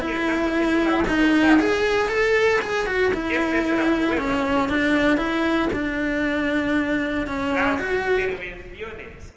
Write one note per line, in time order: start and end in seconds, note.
0.00 1.03 E4
1.07 1.59 D#4
1.59 2.08 G#4
2.08 2.60 A4
2.61 2.86 G#4
2.86 3.12 F#4
3.13 4.17 E4
4.17 4.69 C#4
4.69 5.17 D4
5.17 5.68 E4
5.72 7.26 D4
7.26 7.78 C#4
7.78 8.30 F#4